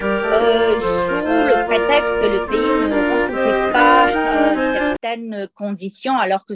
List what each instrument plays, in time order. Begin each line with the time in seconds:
0.00 bassoon G3, cello G4, clarinet A#4, flute D5
0.22 bassoon A3
0.43 bassoon A#3, cello F4
0.79 bassoon F3, clarinet A4, flute C5
1.06 clarinet A#4
1.24 bassoon A3, clarinet C5, flute F5
1.65 bassoon A#3, clarinet A#4, flute D5
2.47 bassoon C4, cello D#4, clarinet A4, flute C5
2.89 bassoon D4, cello F4, clarinet A#4, flute A#4
3.28 bassoon C4, cello G4, clarinet C5, flute D#5
3.72 bassoon D4, cello F4, clarinet A#4, flute F5
4.12 cello D#4, bassoon D#4, flute G5
4.33 bassoon D4
4.54 bassoon C4, clarinet C5, flute G#5
4.74 bassoon D4, cello F4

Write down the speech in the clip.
euh, sous le prétexte que le pays ne remplissait pas euh, certaines conditions, alors que